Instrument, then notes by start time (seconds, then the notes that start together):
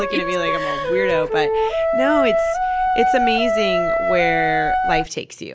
flute
0.00 C#5
0.84 B4
1.29 A4
1.69 E5
2.54 F#5
3.37 E5
4.18 F#5